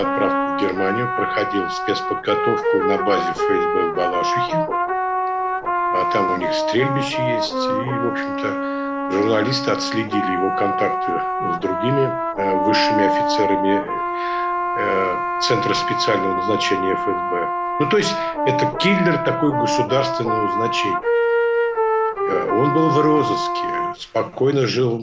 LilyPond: \new Staff \with { instrumentName = "trombone" } { \time 4/4 \tempo 4 = 80 cis'4 fis'2 gis'8 ais'16 gis'16 | fis'8 gis'8. fis'16 f'8 dis'16 f'16 fis'4 f'8~ | f'8 dis'8 cis'8 dis'8 c'8 cis'4.~ | cis'4. fis'2 e'8~ |
e'8 d'2 f'4.~ | f'1 | e'8 d'8 e'4 d'8 e'8 f'4 | ais'4 a'8 g'8 f'2 | }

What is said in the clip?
отправки в Германию проходил спецподготовку на базе ФСБ в Балашихе. А там у них стрельбище есть. И, в общем-то, журналисты отследили его контакты с другими высшими офицерами Центра специального назначения ФСБ. Ну, то есть это киллер такой государственного значения. Э, он был в розыске, спокойно жил в